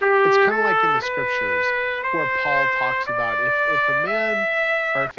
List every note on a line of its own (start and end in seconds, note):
0.00 0.50 G4
0.50 1.01 A4
1.01 2.03 B4
2.03 3.05 C5
3.06 4.06 D5
4.06 5.08 E5